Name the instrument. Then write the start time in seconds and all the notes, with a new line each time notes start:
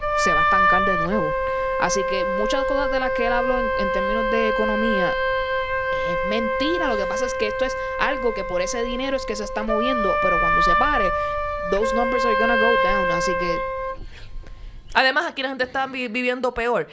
oboe
0.00 D5
1.10 C5
9.68 D5
11.81 C5